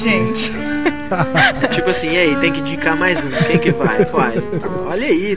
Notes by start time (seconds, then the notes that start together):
0.00 A3
0.57 D4
1.11 C4
1.66 B3
2.23 C#4
2.76 D4
3.31 A#3
3.86 B3
4.12 A3
4.36 G#3
4.66 F#3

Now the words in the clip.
gente? tipo assim, e aí, tem que indicar mais um. Quem que vai? Vai. Olha aí.